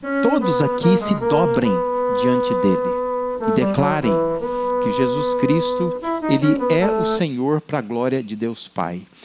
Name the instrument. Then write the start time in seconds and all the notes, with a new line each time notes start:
bassoon
0.02 C#4
0.40 B3
0.81 A#3
1.00 G#3
1.19 A#3
1.63 B3
3.39 A3
3.59 G3
3.76 F#3
4.01 E3
4.39 B3
6.02 E4
6.21 D#4
6.40 C#4
6.58 B3
6.79 A3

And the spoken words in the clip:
todos aqui se dobrem diante dele e declarem que Jesus Cristo, ele é o Senhor para a glória de Deus Pai.